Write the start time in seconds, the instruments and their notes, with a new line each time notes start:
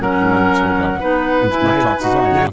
0.00 bassoon F#3, clarinet C#4, oboe A#4, flute F#5
0.99 bassoon B3, clarinet D#4, oboe B4
1.47 clarinet E4, bassoon E4, flute G#5
1.99 bassoon D#4, clarinet F#4, flute F#5
2.23 oboe C#5